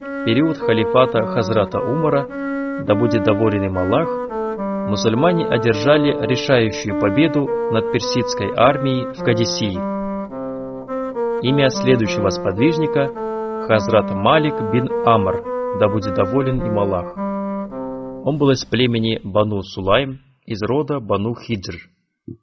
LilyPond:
\new Staff \with { instrumentName = "bassoon" } { \time 4/4 \tempo 4 = 105 cis'4 ais4 fis4 b4 | cis'4 d'4. cis'8 b8 a8 | g4 a4 d2 | d'4 ais4 b4 c'4 |
f4 g4 c4 c'8 ais8 | a8 g8 f4 ais4 a4 | g4 a4 ais4 b4 | c'4 f4 g4 c4 | }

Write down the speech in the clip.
период халифата Хазрата Умара, да будет доволен им Аллах, мусульмане одержали решающую победу над персидской армией в Кадисии. Имя следующего сподвижника– Хазрат Малик бин Амр, да будет доволен им Аллах. Он был из племени Бану Сулайм, из рода Бану Хиджр.